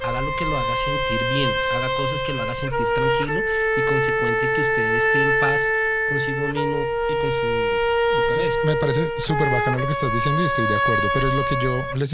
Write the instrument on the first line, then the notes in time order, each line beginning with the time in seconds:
oboe
0.00 C5
2.71 A#4
3.27 A4
6.55 A#4
9.28 G#4
9.76 C#5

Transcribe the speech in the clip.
haga lo que lo haga sentir bien, haga cosas que lo haga sentir tranquilo y consecuente que usted esté en paz consigo mismo y con su, su cabeza. Me parece súper bacano lo que estás diciendo y estoy de acuerdo, pero es lo que yo les